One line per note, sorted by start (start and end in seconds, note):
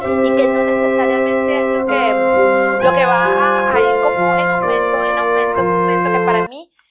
0.00 1.87 C4
0.00 1.86 G4
0.00 5.08 C5
0.00 1.85 E5
1.86 2.33 G#3
1.86 2.78 C4
1.86 2.79 F5
2.34 2.80 G3
2.79 3.23 F3
2.79 6.47 F4
2.79 3.72 G#5
3.23 3.69 G3
3.71 4.15 A3
3.71 4.61 F5
4.15 4.61 F3
4.61 5.56 A#3
4.61 5.54 D5
5.10 6.02 A#4
5.55 6.47 F3
5.55 6.47 C5
6.04 6.47 A4